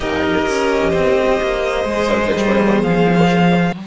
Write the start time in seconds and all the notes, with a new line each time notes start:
0.00 D#4 G4 A#4 D#5
0.48 C#4
0.89 C4 C5
1.41 A#3
1.84 G#3
1.90 G#4
2.36 G3
2.82 F3 F5